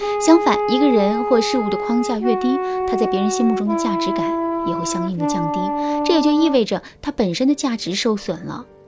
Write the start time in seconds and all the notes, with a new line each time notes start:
0.00 G#4
2.18 F#4
3.63 E4
5.15 D4